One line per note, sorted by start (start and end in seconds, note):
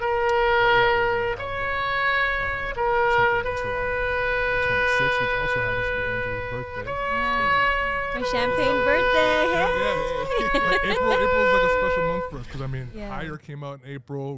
0.00 1.36 A#4
1.38 2.74 C#5
2.76 3.44 A#4
3.44 6.85 B4
6.86 8.20 C#5
8.20 10.25 B4
10.29 10.94 C#5
10.94 12.30 B4